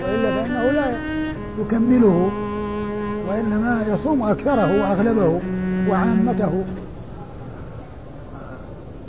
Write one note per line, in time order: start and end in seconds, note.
0.00 0.45 C4
0.47 0.91 D4
0.91 1.35 D#4
1.35 4.48 G#3
4.48 4.93 C#4
4.93 5.38 C#3
5.41 6.76 F#3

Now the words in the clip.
وإلا فإنه لا يكمله وإنما يصوم أكثره وأغلبه وعامته